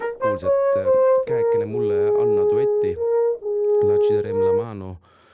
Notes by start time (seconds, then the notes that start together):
0.00 A#4
0.20 C5
0.42 C#5
0.84 C5
1.27 A#4
1.70 G#4
2.96 A#4
3.41 G#4
4.24 A#4